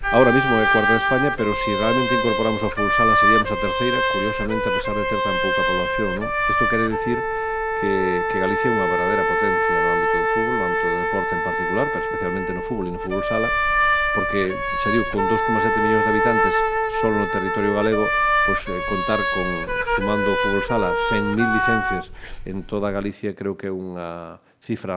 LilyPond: \new Staff \with { instrumentName = "oboe" } { \time 4/4 \tempo 4 = 87 g'2 c''2 | d''4 c''4. b'8 c''4~ | c''4 d''4 a'2~ | a'1~ |
a'2. d''4~ | d''4 cis''4 a'2~ | a'2 d''4 cis''4~ | cis''8 b'16 ais'16 b'4 ais'4 fis'4 | }